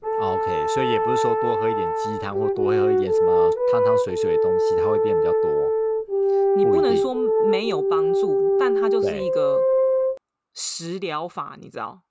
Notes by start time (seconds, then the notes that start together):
0.02 A4
2.31 G4
2.55 F#4
3.06 A4
3.56 B4
4.08 A4
6.07 G4
7.11 A4
7.63 G4
9.17 C5